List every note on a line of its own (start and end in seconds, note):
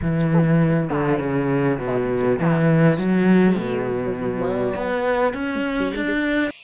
0.01 0.90 E3
0.90 1.18 D3
1.18 1.78 C#3
1.79 2.38 B2
2.39 2.98 E3
2.98 3.55 F#3
3.55 4.74 B2
4.74 5.33 B3
5.33 5.92 C#4
5.95 6.51 D4